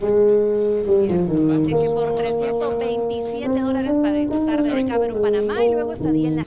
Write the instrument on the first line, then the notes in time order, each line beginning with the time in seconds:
tuba
0.00 G#3
0.86 G3
1.08 F3
1.27 D#3
1.71 A#3
3.44 C4
3.85 D4
4.30 D#4
4.51 D4
4.71 C4
4.92 A#3
5.13 G#3
5.56 A#3
6.00 D#3